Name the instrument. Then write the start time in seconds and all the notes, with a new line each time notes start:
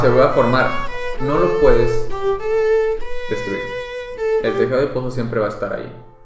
viola
0.00 A4
0.31 B4
0.60 C#5
0.87 B4
1.18 A4
2.10 G4
2.39 A4
3.01 B4
4.17 A4
4.44 G4